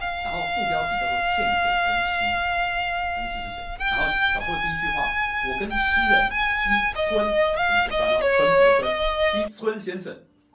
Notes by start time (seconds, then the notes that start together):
0.00 F5
3.78 G5
4.40 G#5
5.70 G5
6.30 G#5
6.95 D#5
7.56 F5
7.90 D#5
8.21 C#5
8.82 D#5